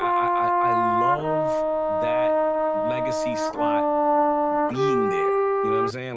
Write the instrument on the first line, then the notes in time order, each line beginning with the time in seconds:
trombone
0.00 F4
1.18 D#4
3.55 D4
4.73 G4